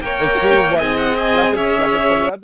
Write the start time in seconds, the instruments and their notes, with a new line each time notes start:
0.00 cello A#3, viola A#4, violin C#5 G5
0.77 cello C4, viola G#4, violin D#5 G#5
0.96 violin F#5
1.19 violin G#5
1.54 cello C#4, violin C#5 E5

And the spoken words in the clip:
Es que igual la, sex- la sexualidad